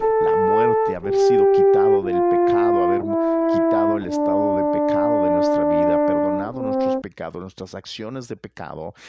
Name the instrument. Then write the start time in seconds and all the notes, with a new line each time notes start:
horn
0.00 A4
1.02 G4
2.02 F4
3.00 E4
4.01 D4
6.51 C4